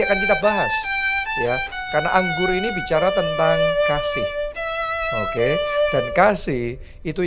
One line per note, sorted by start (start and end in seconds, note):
0.00 0.42 G5
0.43 0.83 A5
0.83 1.25 G5
1.25 1.46 A5
1.47 1.68 G5
1.71 2.93 F#5
2.93 4.52 D5
4.55 5.38 E5
5.38 6.22 D5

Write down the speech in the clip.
akan kita bahas. Ya, karena anggur ini bicara tentang kasih. Oke, dan kasih itu